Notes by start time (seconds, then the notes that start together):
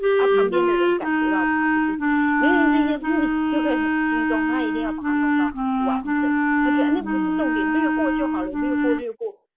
0.00 G4
0.50 F4
1.00 D#4
1.97 D4
3.01 D#4
5.00 D4
5.53 C4
6.03 D4
7.02 D#4
8.50 D4